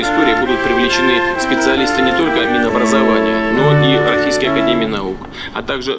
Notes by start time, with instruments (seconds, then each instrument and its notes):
0.00 double bass D4, cello F4, oboe A4, clarinet F5
0.44 double bass E4, cello G4, oboe C5, clarinet G5
0.88 cello F4, double bass F4, clarinet A5
1.33 double bass C4, cello E4, clarinet G5
1.55 oboe A#4
1.75 double bass D4, cello F4, oboe A4, clarinet F5
2.02 double bass C4
2.22 double bass A#3, cello E4, oboe G4, clarinet G5
2.46 cello D4
2.65 double bass A3, cello E4, oboe A4, clarinet C#5
3.55 double bass D3, cello F#4, clarinet D5
4.05 double bass D4
4.43 double bass C#4, cello E4, clarinet E5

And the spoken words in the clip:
истории будут привлечены специалисты не только Минобразования, но и Российской Академии Наук, а также